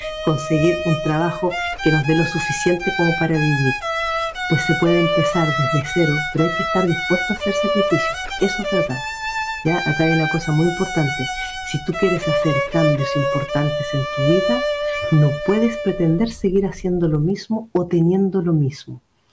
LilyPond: \new Staff \with { instrumentName = "violin" } { \time 4/4 \tempo 4 = 118 dis''2. f''8 g''8 | gis''4. g''4 gis''4 e''8~ | e''8 fis''4 d''4 e''4 fis''8~ | fis''8 e''4 fis''4 d''4 e''8 |
fis''16 g''16 fis''8 d''8 a''4. g''4~ | g''8 fis''2. e''8 | d''8 cis''8 d''8 cis''4 d''4.~ | d''1 | }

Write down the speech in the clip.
conseguir un trabajo que nos dé lo suficiente como para vivir. Pues se puede empezar desde cero, pero hay que estar dispuesto a hacer sacrificios. Eso es verdad. ¿Ya? Acá hay una cosa muy importante. Si tú quieres hacer cambios importantes en tu vida, no puedes pretender seguir haciendo lo mismo o teniendo lo mismo.